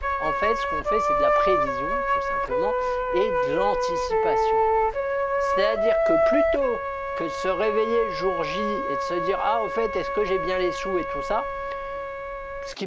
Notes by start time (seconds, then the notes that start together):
0.01 C#5
0.84 D5
1.65 C#5
2.48 B4
4.09 A4
4.93 C#5
5.75 E5
6.59 C#5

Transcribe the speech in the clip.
en fait, ce qu'on fait, c'est de la prévision, tout simplement, et de l'anticipation. C'est-à-dire que plutôt que de se réveiller le jour J et de se dire Ah, au fait, est-ce que j'ai bien les sous et tout ça ce qui